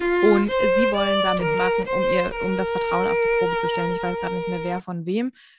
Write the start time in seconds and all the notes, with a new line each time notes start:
0.00 F4
0.48 C5
0.94 D5
1.39 A#4
1.85 C5
2.30 A#4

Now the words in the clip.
und sie wollen da Stimmt. mitmachen, um ihr, um das Vertrauen auf die Probe zu stellen. Ich weiß gerade nicht mehr, wer von wem.